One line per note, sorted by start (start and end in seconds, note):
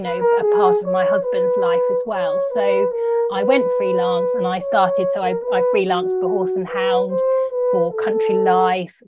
0.03 0.20 B4
0.20 0.40 A#4
0.40 0.81 G#4
0.84 1.23 C#5
1.23 2.06 B4
2.10 2.50 C#5
2.50 2.91 B4
2.91 3.30 A#4
3.30 4.55 B4
4.58 5.20 C#5
5.22 5.41 A#4
5.41 5.82 B4
5.82 6.65 F#4
6.68 7.08 B4
7.08 7.49 C5
7.49 7.91 B4
7.91 8.74 A4